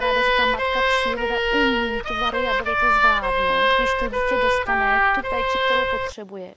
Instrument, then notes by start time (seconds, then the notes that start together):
oboe
0.00 B4
0.58 C5
1.16 A#4
2.04 D#5
2.32 C5
2.65 D5
3.21 C5
4.12 B4
4.66 G4
5.23 C5